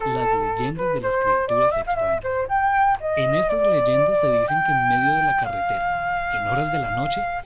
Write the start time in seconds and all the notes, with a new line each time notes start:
0.00 A4
0.76 B4
1.02 C5
1.48 D5
1.71 E5
1.86 F5
1.95 E5
2.23 C5
2.48 G5
3.00 D#5
3.49 D5
4.47 G5
5.44 F5